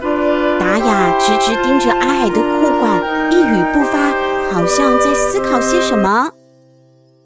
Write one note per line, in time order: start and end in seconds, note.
0.00 0.78 D4
0.00 0.77 F4
0.00 0.76 B4
0.00 0.79 D5
0.76 1.53 E4
0.76 1.53 G4
0.76 2.28 C5
0.76 1.50 G5
1.50 2.29 F4
1.50 3.06 F4
1.50 2.26 A5
2.27 3.05 D4
2.27 3.79 A#4
2.27 3.01 A#5
3.01 4.56 D#4
3.01 3.78 D#4
3.01 4.53 G5
3.78 6.06 G4
3.78 4.55 C5
4.56 5.33 B3
4.56 5.32 D5
5.33 6.07 C4
5.33 6.07 C5
5.33 6.07 D#5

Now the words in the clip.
达雅直直盯着阿海的裤管，一语不发，好像在思考些什么。